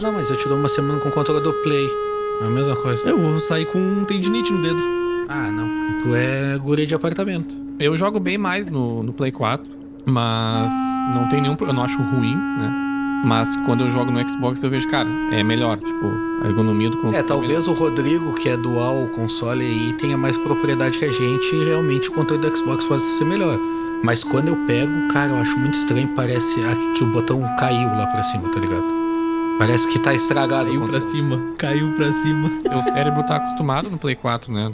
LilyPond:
\new Staff \with { instrumentName = "clarinet" } { \time 4/4 \tempo 4 = 57 gis'1 | f'4 dis'4 cis'2~ | cis'2 c'4 cis'4~ | cis'2 dis'4 e'4~ |
e'2~ e'8 dis'8 e'4 | fis'4 e'2 d'4~ | d'4 e'4 b4 e'4~ | e'2 dis'4 b4 | }